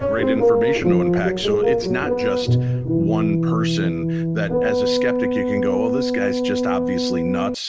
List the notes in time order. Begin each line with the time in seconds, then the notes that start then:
0.00 C#4
0.21 C4
0.39 A#3
0.84 F3
1.23 F#3
1.43 G#3
1.63 A#3
1.83 F#3
2.05 B3
2.47 B2
2.85 E3
4.50 B3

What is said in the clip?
great information to unpack. So it's not just one person that as a skeptic you can go oh this guy's just obviously nuts